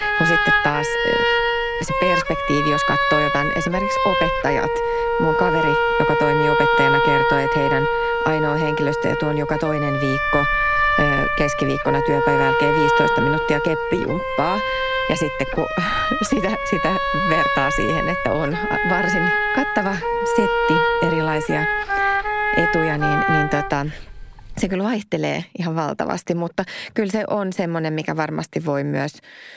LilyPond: \new Staff \with { instrumentName = "oboe" } { \time 4/4 \tempo 4 = 81 gis'4 ais'4. c''8 cis''4~ | cis''4 c''4 ais'2~ | ais'1~ | ais'4 d''2. |
ais'2. c''4~ | c''4 dis''4 cis''2~ | cis''4 gis'2 ais'4~ | ais'4 gis'8 g'8 gis'4 g'4 | }